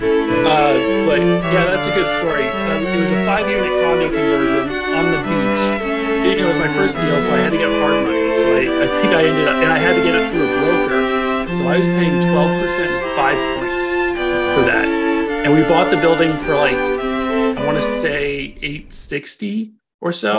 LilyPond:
<<
  \new Staff \with { instrumentName = "violin" } { \time 4/4 \tempo 4 = 106 a'8 b'8 cis''4 d''8 e''8 f''4 | e''4 fis''8 e''8 d''4~ d''16 e''8.~ | e''16 fis''4 e''2 fis''8.~ | fis''16 e''4 d''4 c''4 d''8.~ |
d''16 e''4 f''4 g''4 e''8.~ | e''16 a''2~ a''8. ais''4 | a''4 g''4 a''4 f''4~ | f''4 g''4 e''4 d''4 | }
  \new Staff \with { instrumentName = "violin" } { \time 4/4 e'4 a'4. cis''8 d''4 | cis''2 b'4~ b'16 a'8 g'16~ | g'16 fis'4 b'4 a'4.~ a'16~ | a'16 gis'8 a'8 b'4 a'4 g'8.~ |
g'4~ g'16 a'4 g'4.~ g'16~ | g'16 c''2.~ c''8.~ | c''4 d''4 a'2~ | a'4 g'4. a'8 b'4 | }
  \new Staff \with { instrumentName = "viola" } { \time 4/4 cis'8 d'8 e'4 f'8 g'8 a'4~ | a'4 ais'4 g'16 fis'4 e'8.~ | e'16 d'2 cis'4 d'8 cis'16~ | cis'16 b4 e'4. f'8 e'8 d'16~ |
d'16 c'2 d'4 c'8.~ | c'16 f'2~ f'8. g'4 | f'2 e'4 d'4~ | d'2 c'4 b4 | }
  \new Staff \with { instrumentName = "cello" } { \time 4/4 a4. g8 f8 e8 d8 d'8 | a8 g8 fis4 b4~ b16 cis'8.~ | cis'16 d'4 g4 a4 d8.~ | d16 e8 fis8 gis4 a4 b8.~ |
b16 c'4 a4 b4 c'8.~ | c'16 f2 f'8. e'4 | f'4 b4 cis'4 d'4~ | d'4 b4 c'4 gis4 | }
>>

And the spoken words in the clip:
Yeah. Uh, but yeah, that's a good story. Uh, it was a five unit condo conversion on the beach it, you know, it was my first deal, so I had to get hard money. So I, I think I ended up, and I had to get it through a broker. So I was paying 12% and five points wow. for that. And we bought the building for like, I want to say 860 or so.